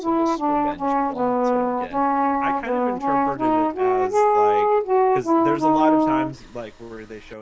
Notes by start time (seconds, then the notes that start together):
0.00 E4
0.37 D4
0.75 C#4
1.12 B3
1.87 C#4
2.62 B3
2.98 C#4
3.36 D#4
3.73 F#4
4.08 G#4
4.83 F#4
5.22 E4
5.58 D#4